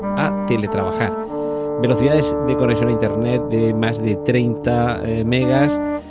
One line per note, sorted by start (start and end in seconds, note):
0.00 0.63 G3
0.64 1.26 A3
1.26 5.37 D3
5.38 6.01 D4